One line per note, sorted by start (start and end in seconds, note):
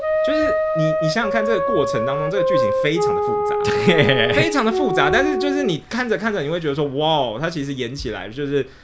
0.00 1.17 D#5
1.19 2.32 C#5
2.32 2.90 C5
2.90 4.64 G#4
4.64 5.81 F#4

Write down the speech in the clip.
就是你你想想看，这个过程当中，这个剧情非常的复杂，非常的复杂。但是就是你看着看着，你会觉得说，哇，它其实演起来就是